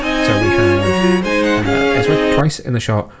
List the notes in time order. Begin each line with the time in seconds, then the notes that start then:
0.00 C4 D#4 D#5 G#5
0.40 C#4 F4 C#5
0.81 F#3 F#4 A#5
1.00 F4
1.22 G#3 D#4 C5 G#5
1.43 F#5
1.62 C#4 G#4 F5
2.04 C4 D#4 D#5